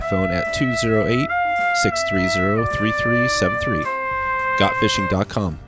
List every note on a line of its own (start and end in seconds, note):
0.00 1.28 E5
1.28 1.92 F5
1.92 2.56 E5
2.56 3.85 D5
3.85 5.13 C5